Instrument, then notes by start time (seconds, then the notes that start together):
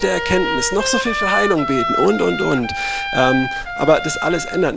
oboe
0.00 A#4
0.78 C5
1.04 D5
1.57 E5
2.08 F5
2.62 G5
3.65 F5